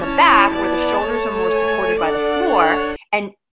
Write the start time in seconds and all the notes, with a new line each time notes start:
0.00 C#4 E4 C#5 A5
0.52 B3 D5
1.00 A3 A4 C#5
1.49 G#5
1.96 D4 D5 F#5
2.46 C#5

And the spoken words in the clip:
the back where the shoulders are more supported by the floor and